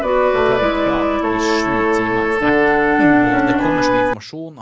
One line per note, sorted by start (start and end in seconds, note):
0.00 0.31 B3
0.00 0.58 F#4
0.00 1.19 B4
0.00 1.21 D5
0.33 0.60 A3
0.58 1.20 G#3
0.58 2.36 E4
1.21 2.39 A3
1.21 3.58 A4
1.21 2.40 C#5
2.39 2.97 D3
2.39 4.13 D4
2.39 3.59 F#5
2.97 3.27 D4
3.30 3.60 C#4
3.58 4.13 B3
3.58 4.13 B4
3.58 4.13 G#5